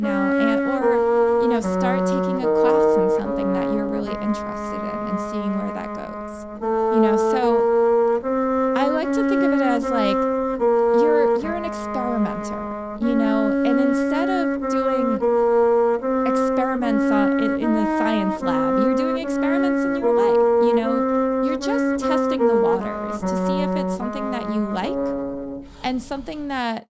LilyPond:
\new Staff \with { instrumentName = "bassoon" } { \time 4/4 \tempo 4 = 75 cis'4 ais4 fis4 dis4 | cis4 gis2.~ | gis16 a4 ais4 c'4 cis'8.~ | cis'16 c'4 ais4 gis4.~ gis16~ |
gis16 cis'2 c'8. ais4 | c'4 cis'4 dis'4 c'4 | cis'4 ais4 c'4 cis'8 c'8 | ais8 gis8 fis4 gis4 cis4 | }